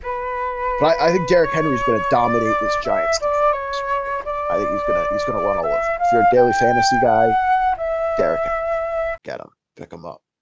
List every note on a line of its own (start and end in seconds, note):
0.03 1.42 B4
1.42 2.13 C#5
2.13 2.83 D5
2.84 3.19 E5
3.21 3.52 D5
3.52 4.23 C#5
4.24 5.62 D5
5.62 5.98 E5
5.98 6.34 F5
6.36 7.04 G5
7.04 7.75 F#5
7.76 9.18 E5